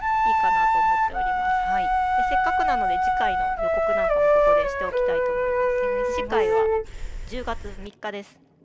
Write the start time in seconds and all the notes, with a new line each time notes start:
0.00 A5
1.13 F#5
3.57 E5
4.09 D5
4.63 C#5
4.91 B4
6.30 A4